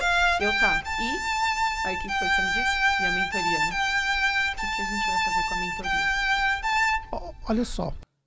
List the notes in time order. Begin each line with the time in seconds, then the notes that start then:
0.00 F5
0.39 G5
0.85 A5
2.07 G5
3.31 A5
3.71 G5
4.57 A5
5.83 G5
6.62 A5